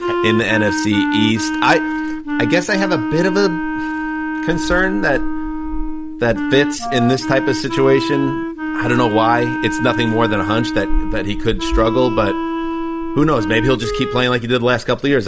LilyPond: \new Staff \with { instrumentName = "clarinet" } { \time 4/4 \tempo 4 = 135 f'4 dis'4 d'4 dis'4~ | dis'4 d'4 dis'2~ | dis'1~ | dis'2~ dis'16 d'4 ais8.~ |
ais16 dis'4 e'2 dis'8.~ | dis'1~ | dis'2 e'2~ | e'2 dis'4 gis'4 | }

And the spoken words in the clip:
in the NFC East. I, I guess I have a bit of a concern that that fits in this type of situation. I don't know why. It's nothing more than a hunch that that he could struggle, but who knows? Maybe he'll just keep playing like he did the last couple of years.